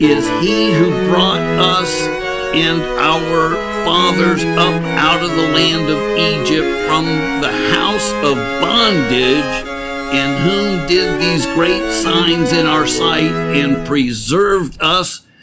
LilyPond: <<
  \new Staff \with { instrumentName = "violin" } { \time 4/4 \tempo 4 = 137 a'8 b'8 cis''4 dis''4 e''4 | fis''2 dis''2 | e''4 fis''4 gis''4 fis''4 | e''4 dis''2 f''4 |
fis''4 gis''2 f''4 | fis''4 gis''4 f''2~ | f''4 fis''8 gis''8 a''8 gis''8 fis''8 gis''16 a''16 | fis''4.~ fis''16 e''2~ e''16 | }
  \new Staff \with { instrumentName = "violin" } { \time 4/4 e'4 a'2 gis'4 | b'4 cis''4 b'2~ | b'4 ais'4 gis'4 ais'8 c''8 | cis''4 c''2 gis'4 |
ais'4 gis'4 c''4 cis''4~ | cis''4 dis''4 cis''2~ | cis''4 a'8 b'8 cis''4. a'8 | b'4. a'8 gis'2 | }
  \new Staff \with { instrumentName = "viola" } { \time 4/4 cis'8 d'8 e'4 fis'4 b4 | fis'1 | gis'4 cis'8 dis'8 e'8 dis'8 cis'8 dis'8 | e'8 fis'8 gis'4. fis'8 f'8 dis'8 |
cis'4 dis'4 gis'2 | ais'4 gis'2.~ | gis'4 fis'4 e'2~ | e'8 cis'8 dis'4 b2 | }
  \new Staff \with { instrumentName = "cello" } { \time 4/4 a,4 a8 gis8 fis4 e4 | dis4 ais4 b4 ais4 | gis4 fis4 e4. dis8 | cis4 gis2 cis'8 c'8 |
ais4 c'4 gis4 cis'4 | c'8 ais8 c'4 cis'2~ | cis'4 d'4 cis'8 b8 a8 fis8 | b4 b,4 e2 | }
>>